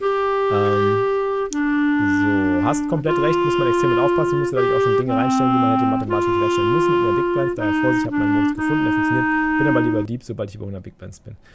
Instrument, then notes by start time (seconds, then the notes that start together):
clarinet
0.00 G4
1.50 D4
3.05 F4
4.53 G4
5.04 C4
6.07 F4
7.56 D#4
8.08 D4
8.54 D#4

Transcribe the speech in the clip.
Ähm, so, hast komplett recht, muss man extrem mit aufpassen. Ich musste dadurch auch schon Dinge reinstellen, die man hätte mathematisch nicht reinstellen müssen mit mehr Big Blinds. Daher Vorsicht, ich habe meinen Modus gefunden, der funktioniert. Bin aber lieber Deep, sobald ich über 100 Big Blinds bin.